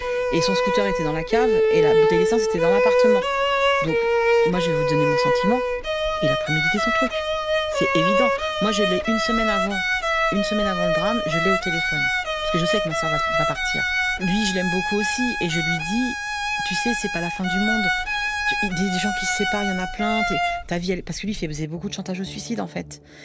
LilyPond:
\new Staff \with { instrumentName = "violin" } { \time 4/4 \tempo 4 = 93 b'2 a'2 | b'4 cis''4 ais'4 b'4~ | b'4 dis''4 fis''8 e''8 dis''4 | cis''4 dis''4 e''4 fis''8 e''8 |
dis''4. e''8 fis''4 dis''4 | e''4 fis''4 gis''2 | fis''8 gis''2~ gis''8 fis''4 | gis''4 fis''2 f''4 | }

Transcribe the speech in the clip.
Et son scooter était dans la cave et la bouteille d'essence était dans l'appartement. Donc moi je vais vous donner mon sentiment. Il a prémédité son truc. C'est évident. Moi je l'ai une semaine avant, une semaine avant le drame, je l'ai au téléphone parce que je sais que ma soeur va, partir. Lui je l'aime beaucoup aussi et je lui dis, tu sais c'est pas la fin du monde des, gens qui se séparent, il y en a plein. Ta vie, parce que lui il faisait beaucoup de chantage au suicide en fait.